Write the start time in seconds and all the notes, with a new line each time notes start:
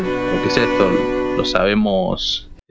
0.00 B2 D4 F#4 B4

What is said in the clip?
lo que sea, esto lo sabemos